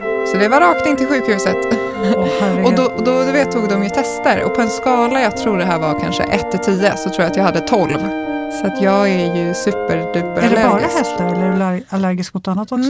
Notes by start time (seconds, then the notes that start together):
0.00 A3 C4 G4 E5
0.47 A#3 C5 F5
0.96 C4 G4 E5
1.46 A#3
1.93 A3 C5 F5
2.91 F3 A4
3.88 A#3 D4 A#4
4.34 A3 C4
4.84 A#3 D4
5.33 C4 D#4
5.82 D4 F4
6.29 A#3 D4
6.76 D#4 G5
7.26 D4
7.74 D#4
8.23 D4
8.71 C4 C5
9.18 A#3
9.68 G#3 F5
10.18 F3
10.64 A#3 D4 A#4
11.13 G#4